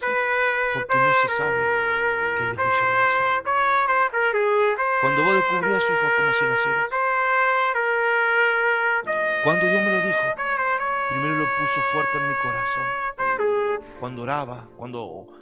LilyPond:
\new Staff \with { instrumentName = "trumpet" } { \time 4/4 \tempo 4 = 139 b'2 c''4 ais'4~ | ais'2 c''2 | cis''4 c''8 ais'8 gis'4 c''4~ | c''4 ais'2. |
c''2 ais'2~ | ais'4 dis''2. | cis''8 c''8 cis''2.~ | cis''2~ cis''8 c''8 gis'4 | }